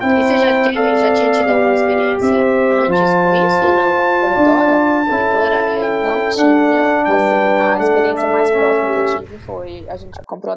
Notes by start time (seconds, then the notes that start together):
0.00 C4 E4 C5 G5
0.75 A4 D5 F5
1.46 B3 G4
2.20 C4 C5 E5
2.86 F3 F4 A5
3.62 F4
4.33 D4 D5
5.06 C#4 E4 A4
5.81 G5
6.36 D4 F#5
7.04 G3 B4 G5
7.78 A3 A4 F#5
8.16 E5
8.51 C#4
8.85 G4